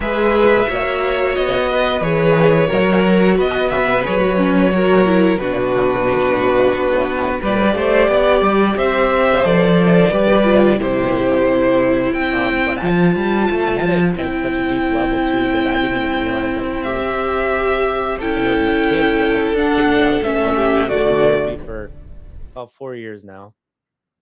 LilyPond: <<
  \new Staff \with { instrumentName = "violin" } { \time 4/4 \tempo 4 = 89 e''2 dis''4 cis''4~ | cis''4 dis''8 e''8 cis''2 | b'2. d''4~ | d''4 e''4 d''2 |
c''2 g''4 a''4~ | a''4 g''2.~ | g''4 e''2 g''4~ | g''4 fis''4 e''4 d''4 | }
  \new Staff \with { instrumentName = "violin" } { \time 4/4 b'4 cis''4. b'4. | ais'4 b'2 ais'4 | fis'2. b'8 c''8 | d''4 c''2 b'4 |
g'2 c''2~ | c''1~ | c''2. a'4~ | a'2~ a'8 g'8 fis'4 | }
  \new Staff \with { instrumentName = "viola" } { \time 4/4 gis'4 fis'2 gis'4 | fis'2 gis'16 fis'16 cis'8 fis'8 e'8 | d'2. g'4~ | g'2 a'4 g'8 f'8 |
e'2. f'4~ | f'4 e'2.~ | e'4 g'2 e'4~ | e'4 d'4 cis'4 a4 | }
  \new Staff \with { instrumentName = "cello" } { \time 4/4 gis4 ais4 b4 e4 | fis4 b4 fis2 | b,2 b4 g8 a8 | b8 g8 c'4 f4 g4 |
c2 c'4 f8 g8 | a8 f8 c'2.~ | c'2. cis'4~ | cis'4 d'4 a4 d4 | }
>>